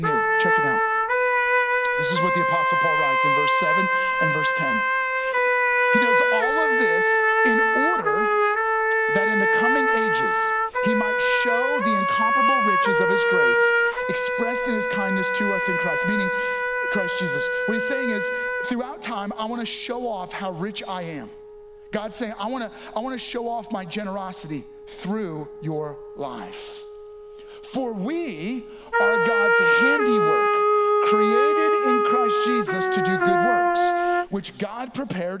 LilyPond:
\new Staff \with { instrumentName = "trumpet" } { \time 4/4 \tempo 4 = 56 a'4 b'4 c''2~ | c''4 b'4 a'4. gis'8 | a'2 b'4 cis''4 | ais'4 b'2.~ |
b'4. gis'2~ gis'8~ | gis'1~ | gis'2. ais'4 | gis'2~ gis'8 fis'8 f'4 | }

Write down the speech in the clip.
new. Check it out. This is what the Apostle Paul writes in verse 7 and verse 10. He does all of this in order that in the coming ages, he might show the incomparable riches of his grace expressed in his kindness to us in Christ, meaning Christ Jesus. What he's saying is, throughout time, I want to show off how rich I am. God's saying, I want to I want to show off my generosity through your life. For we are God's handiwork, created in Christ Jesus to do good works, which God prepared